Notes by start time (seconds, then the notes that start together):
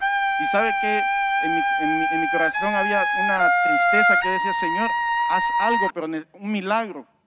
0.00 G5
2.53 G#5
3.38 F5
4.21 A#5